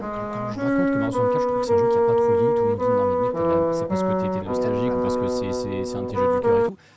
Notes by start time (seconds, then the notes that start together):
0.00 G#3
0.55 C#4
1.11 B3
1.66 A#3
2.77 B3
3.32 E3
3.88 F#3
4.45 B2
6.13 B3
6.42 A#3